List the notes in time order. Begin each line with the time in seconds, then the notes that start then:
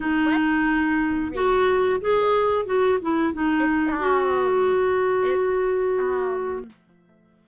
0.00 D#4
1.33 F#4
2.00 G#4
2.65 F#4
3.01 E4
3.33 D#4
3.98 F#4